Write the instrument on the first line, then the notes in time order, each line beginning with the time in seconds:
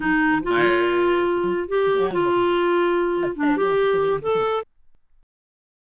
clarinet
0.00 D#4
0.42 F4
1.68 G4
2.11 F4
3.36 D4
3.56 G4
4.21 A4